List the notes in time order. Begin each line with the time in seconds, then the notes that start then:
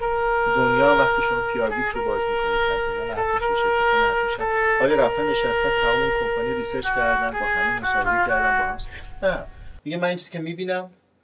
0.00 A#4
1.70 G#4
1.94 A#4
3.16 A4
3.40 A#4
4.38 A4
4.88 A#4
6.82 F#4
7.31 G#4
7.82 F#4
8.04 F4
8.28 F#4